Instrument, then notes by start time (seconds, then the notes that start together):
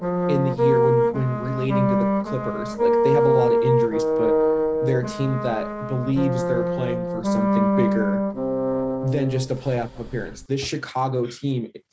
bassoon
0.00 F3
0.57 A#3
1.12 G#3
1.68 G3
2.24 G#3
2.77 A#3
3.90 D#3
5.01 G#3
6.15 F3
7.22 G3
8.33 C3